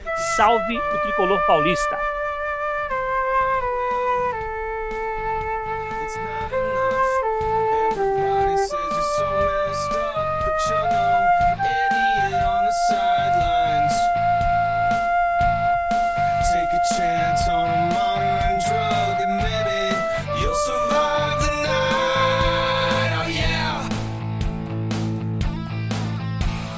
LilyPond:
\new Staff \with { instrumentName = "flute" } { \time 4/4 \tempo 4 = 83 e''4 d''2. | c''4 b'4 a'2~ | a'4 c''4 a'4 g'4 | d''2 dis''4 f''4 |
g''4 f''2.~ | f''1~ | f''2. e''4 | d''2 c''2 | }